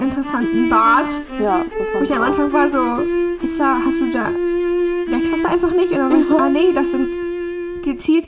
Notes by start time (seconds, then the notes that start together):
0.01 C4
0.22 D4
0.40 E4
0.82 D4
1.28 C4
1.48 E4
1.71 A4
2.10 G4
2.50 F4
2.74 E4
2.95 F4
3.40 E4
4.24 F4
5.06 E4
5.48 F4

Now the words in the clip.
interessanten Bart. ja, das fand Wo ich am auch. Anfang war so, ist da, hast du da, wächst das da einfach nicht? Und dann war ich so, Ja. ah nee, das sind gezielt